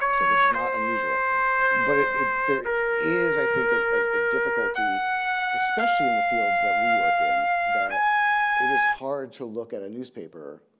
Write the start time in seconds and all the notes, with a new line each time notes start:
0.00 C#5
0.54 C5
2.64 A#4
4.75 F#5
5.79 F5
7.90 G#5